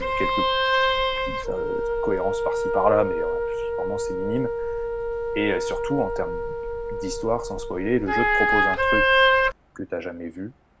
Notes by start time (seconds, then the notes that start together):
0.00 C5
1.45 A#4
8.07 G#4
8.77 C5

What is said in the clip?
il y a quelques incohérences par-ci par-là, mais euh, vraiment c'est minime. Et euh, surtout, en termes d'histoire, sans spoiler, le jeu te propose un truc que tu n'as jamais vu.